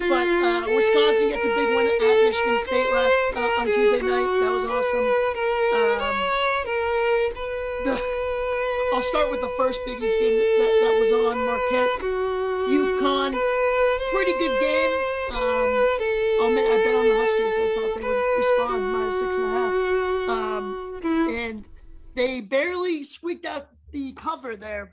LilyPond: \new Staff \with { instrumentName = "violin" } { \time 4/4 \tempo 4 = 90 f'4 a'4 ais'4 a'8 ais'8 | c''4 ais'8 gis'8 fis'4 b'4 | ais'4 cis''4 ais'4 b'4~ | b'2. a'4~ |
a'4 b'4 fis'2 | b'4 c''2 b'4 | a'2. b'4 | fis'2.~ fis'8 e'8 | }